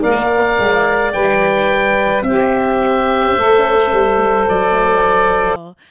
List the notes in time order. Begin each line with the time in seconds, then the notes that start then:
0.00 A#3 A#4 D5 F5
0.59 G#3
1.12 G3 B4 G5
2.22 C4 G4 C5 E5
3.37 A3 A4
3.92 G3
4.48 F#3 D5